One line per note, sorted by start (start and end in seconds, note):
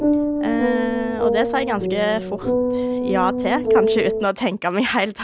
0.00 0.58 D4
0.58 1.18 B3
1.18 1.79 A#3
1.79 2.40 F#3
2.44 3.64 B3
3.64 4.25 A3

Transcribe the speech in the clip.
Eh, og det sa jeg ganske fort ja til, kanskje uten å tenke meg helt